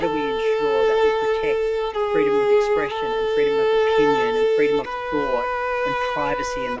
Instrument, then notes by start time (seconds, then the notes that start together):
violin
0.00 A4
1.94 G#4
2.90 A4
4.84 B4